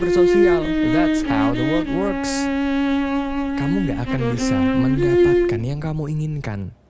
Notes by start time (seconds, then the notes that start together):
0.00 F4
0.61 D#4
1.25 C#4
1.54 D#4
1.85 C#4
4.05 C4
4.19 A#3
4.38 C4
4.97 F4